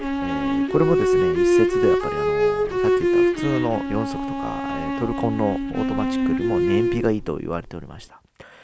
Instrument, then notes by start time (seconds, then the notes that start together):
viola
0.00 C#4
0.68 F#4
1.35 F4
1.68 F#4
2.00 G#4
2.70 F#4
3.01 F4
3.35 D#4
3.72 C#4
5.73 C4
6.39 F4